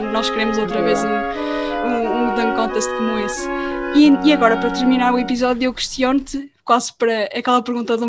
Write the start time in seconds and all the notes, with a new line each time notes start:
0.00 C4 G#4 D#5 G#5
0.68 C#4 C#5 F5
1.33 D4 B4 D#5
1.69 F5
2.02 D#4 F#4 A#4 F#5
2.37 C#4
2.68 B3 D#5 G#5
3.34 C#4 F4 C#5
3.70 B4
4.01 F#3 C#4 A#4 F#5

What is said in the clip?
Nós queremos outra vez um, um, um dunk contest como esse. E, e agora, para terminar o episódio, eu questiono-te, quase para aquela pergunta de um